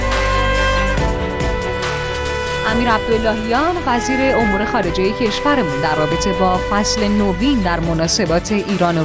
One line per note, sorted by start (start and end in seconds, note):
0.00 0.97 C5
0.97 3.88 B4
3.88 4.85 G#4
4.88 7.76 B4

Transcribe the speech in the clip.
امیر عبداللهیان وزیر امور خارجه کشورمون در رابطه با فصل نوین در مناسبات ایران و